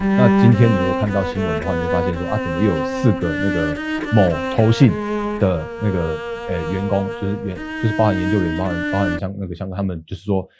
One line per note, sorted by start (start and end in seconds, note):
0.00 0.53 G3
0.53 1.07 C4
1.08 1.35 B3
1.35 1.62 A3
1.62 2.14 B3
2.14 3.22 C4
3.22 3.76 D4
3.76 4.03 D#4
4.04 4.30 D4
4.30 4.57 C4
4.60 4.87 A#3
4.87 5.41 G#3
5.41 7.56 A#3
7.56 8.64 D#4
8.66 9.19 D4